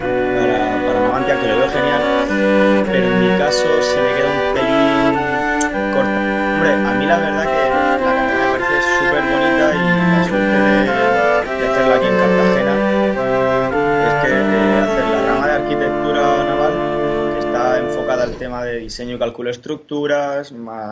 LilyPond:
<<
  \new Staff \with { instrumentName = "clarinet" } { \time 4/4 \tempo 4 = 105 b'2 cis''4 d''4 | b'4 cis''4 d''2 | e''4 fis''4 g''2~ | g''4 e''8 f''8 g''4 a''4 |
g''4 a''4 g''4 f''4 | e''4 d''2 e''4 | f''4 e''2 d''4~ | d''1 | }
  \new Staff \with { instrumentName = "flute" } { \time 4/4 fis'1 | b'4 ais'4 b'2 | a'2 b'2~ | b'4 g'4 c''2~ |
c''2 b'4 c''8 d''8 | e''8 c''4. b'4 c''4 | a'4 ais'4 a'8 g'8 f'4~ | f'1 | }
  \new Staff \with { instrumentName = "cello" } { \time 4/4 d'2 cis'4 b8 cis'8 | d'4 fis'2 g'4 | e'4 d'2.~ | d'4 c'4. g'8 f'4 |
e'4 f'8 e'8 d'4 a'4 | g'4 a'4 g'2 | d'2 cis'4 a4~ | a1 | }
  \new Staff \with { instrumentName = "cello" } { \time 4/4 b,4 b4 ais4 b4 | g4 fis4 b2 | cis'4 d'4 g2~ | g4 c'8 d'8 e'4 f'4 |
c'4 f4 g4 a8 b8 | c'4 fis4 g4 c4 | d4 g4 a4 d4~ | d1 | }
>>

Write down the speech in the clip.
para, para Navantia, que lo veo genial, pero en mi caso se me queda un pelín corta. Hombre, a mí la verdad que la carrera me parece súper bonita y la suerte de, hacerla aquí en Cartagena es que eh, hacer la rama de arquitectura naval que está enfocada al tema de diseño y cálculo de estructuras,